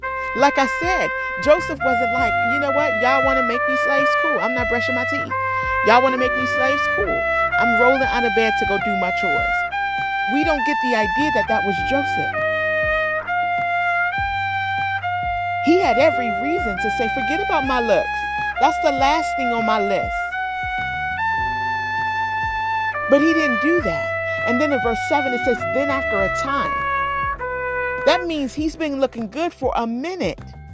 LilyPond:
\new Staff \with { instrumentName = "trumpet" } { \time 4/4 \tempo 4 = 68 c''2 f''4 e''4 | d''4 e''4 c''4 d''4 | e''8 f''8 g''4 f''4 g''4 | a''4 g''4 dis''4 f''4 |
g''4 f''2 g''4 | gis''4 f''2 fis''4 | a''2 d''4 e''4 | fis''4 e''4 cis''4 b'4 | }